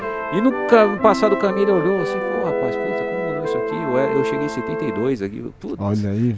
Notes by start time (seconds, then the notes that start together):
0.00 A3 E4 A4 C5
0.46 B3 D4 G4 D5
0.73 F4
0.95 C4 E4 E5
1.46 F#3 A4 D5
1.95 G3 B3 G4
2.20 F4
2.44 G#3 E4 E5
3.42 A3 C5
3.67 A3